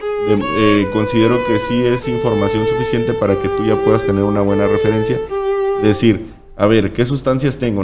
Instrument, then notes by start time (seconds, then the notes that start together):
violin
0.00 G#4
0.40 C#5
0.79 B4
2.02 A4
3.24 G4
4.47 A4
5.28 G4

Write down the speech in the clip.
eh, considero que sí es información suficiente para que tú ya puedas tener una buena referencia. Decir, a ver, ¿qué sustancias tengo?